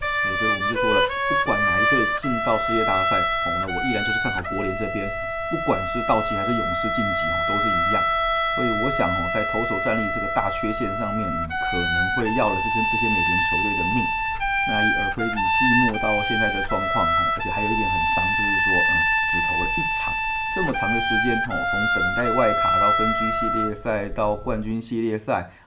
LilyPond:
\new Staff \with { instrumentName = "oboe" } { \time 4/4 \tempo 4 = 81 d''4 b'8 cis''8 d''4 e''4~ | e''4 fis''4 e''2~ | e''1~ | e''2.~ e''8 fis''8~ |
fis''8 a''2. g''8~ | g''8 f''16 a''8. g''4 e''4 a''8~ | a''1 | g''4 f''4 e''2 | }